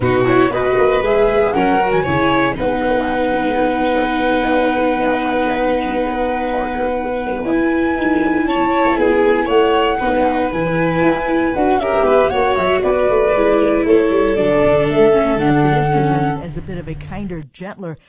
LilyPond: <<
  \new Staff \with { instrumentName = "flute" } { \time 4/4 \tempo 4 = 117 b'8 cis''8 dis''4 e''4 fis''8. gis''16~ | gis''4 fis''2.~ | fis''1~ | fis''2~ fis''8 gis''4.~ |
gis''8 a''4 gis''4 fis''4.~ | fis''8 gis''2 fis''8 e''4 | fis''8 e''8 d''2 cis''4 | d''4 e''4 fis''2 | }
  \new Staff \with { instrumentName = "violin" } { \time 4/4 fis'4 b'2 ais'4 | cis''4 b'2.~ | b'1~ | b'1~ |
b'8 cis''4 gis'4 cis''4 b'8~ | b'2. ais'8 b'8 | cis''4 b'2 a'4~ | a'1 | }
  \new Staff \with { instrumentName = "viola" } { \time 4/4 dis'8 e'8 fis'4 gis'4 cis'8 fis'8 | e'4 dis'2.~ | dis'1~ | dis'2~ dis'8 e'4.~ |
e'2.~ e'8 dis'8~ | dis'8 e'2 fis'8 g'4 | fis'2 e'2 | d'4. cis'8 d'4 cis'4 | }
  \new Staff \with { instrumentName = "tuba" } { \time 4/4 b,4 b8 ais8 gis4 fis4 | cis4 b2.~ | b1~ | b2~ b8 e'4 dis'8~ |
dis'8 cis'4 b4 a4 b8~ | b8 e4 e'4 d'8 cis'8 b8 | ais8 fis8 b8 a8 gis4 a8 g8 | fis8 d8 a4 d2 | }
>>